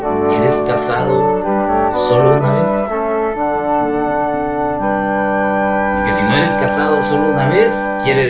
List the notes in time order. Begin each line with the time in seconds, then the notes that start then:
0.00 D3 A3 F#4 D5
0.93 F#3 D4 A4
1.43 G3 G4 B4
1.66 A3 C#5
1.91 B3 F#4 D5
2.17 A3
2.39 G3 B4 E5
2.87 A3 C#4 A4
3.34 D3 D4 F#5
4.78 G3 B4 G5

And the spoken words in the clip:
¿Eres casado solo una vez? Y que si no eres casado solo una vez, quiere